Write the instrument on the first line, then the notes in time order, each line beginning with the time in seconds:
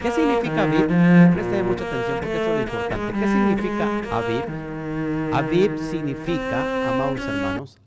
cello
0.00 A#3
0.44 D#3
0.89 F3
1.34 A#2
1.78 A#3
2.23 A3
2.67 A#3
2.93 G#3
3.13 G3
3.59 G#3
4.03 A#3
4.47 D#3
6.26 C4
7.17 C#4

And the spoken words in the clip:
¿Qué significa Abib? Presten mucha atención porque eso es lo importante. ¿Qué significa Abib? Abib significa, amados hermanos,